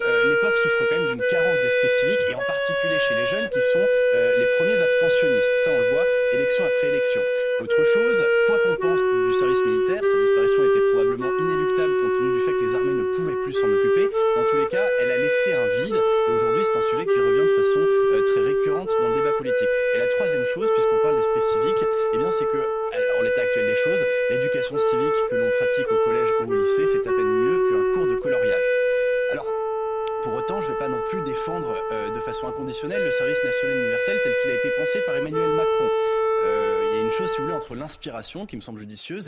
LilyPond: \new Staff \with { instrumentName = "clarinet" } { \time 4/4 \tempo 4 = 51 ais'4 b'4 cis''4 b'4~ | b'2~ b'8 ais'4 fis'8~ | fis'8 g'4 fis'2 g'8 | a'8 b'4 a'4 g'4. |
a'8 b'4 a'2 b'8~ | b'4 a'8 b'8 a'8 g'8 fis'4 | b'4 a'2. | b'2 a'2 | }